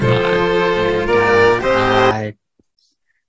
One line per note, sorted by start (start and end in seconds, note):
0.00 1.06 F3
0.00 1.60 F4
0.00 1.06 A4
0.00 1.07 C5
1.06 1.60 A#3
1.06 1.59 A#4
1.06 1.61 D5
1.60 2.11 C4
1.60 2.11 G4
1.60 2.11 C5
1.60 2.11 D#5